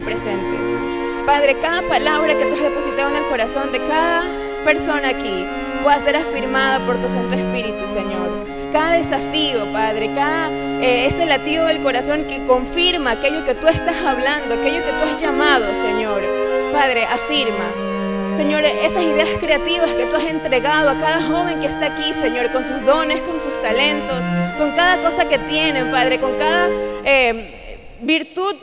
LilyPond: <<
  \new Staff \with { instrumentName = "violin" } { \time 4/4 \tempo 4 = 71 ais'2 c''4 cis''4 | dis''4 f''2. | dis''2 f''2~ | f''2.~ f''8 fis''8 |
gis''4 fis''4 f''4 dis''8 f''8~ | f''4 dis''2 d''4 | g''1 | f''2 g''4 c''4 | }
  \new Staff \with { instrumentName = "violin" } { \time 4/4 f'2 c''4. ais'8 | gis'2. ais'4~ | ais'4 gis'2.~ | gis'1~ |
gis'4 ais'4 gis'8 ais'8 c''4 | cis''2 c''4 ais'4~ | ais'2. c''4~ | c''4 ais'2 gis'4 | }
  \new Staff \with { instrumentName = "viola" } { \time 4/4 cis'2 f'2 | dis'4 cis'2.~ | cis'4 c'4 cis'2~ | cis'1 |
dis'4 cis'8 dis'8 f'8 fis'8 gis'4 | ais'2 gis'4 f'4 | dis'1~ | dis'4 d'4 dis'2 | }
  \new Staff \with { instrumentName = "cello" } { \time 4/4 ais,4 ais4 a4 ais4 | c'4 cis'4. c'8 ais8 gis8 | fis4 gis4 cis2~ | cis2. cis'4 |
c'4 ais8 c'8 cis'4 c'4 | ais8 gis8 g4 gis4 ais4 | dis2 dis'8 d'8 c'8 ais8 | gis8 f8 ais4 dis4 gis4 | }
>>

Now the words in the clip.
presentes. Padre, cada palabra que tú has depositado en el corazón de cada persona aquí pueda ser afirmada por tu Santo Espíritu, Señor. Cada desafío, Padre, cada eh, ese latido del corazón que confirma aquello que tú estás hablando, aquello que tú has llamado, Señor. Padre, afirma. Señor, esas ideas creativas que tú has entregado a cada joven que está aquí, Señor, con sus dones, con sus talentos, con cada cosa que tienen, Padre, con cada eh, virtud